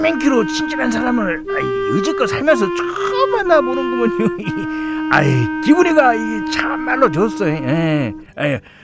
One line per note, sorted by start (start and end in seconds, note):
0.00 1.44 D#4
1.44 2.43 G4
2.47 2.94 F4
2.94 3.42 G4
3.42 4.40 F4
4.40 8.21 D#4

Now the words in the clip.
맨키로 친절한 사람을 여지껏 살면서 처음 만나보는구먼요. 아이, 기분이가 참말로 좋았어. 예. 아유,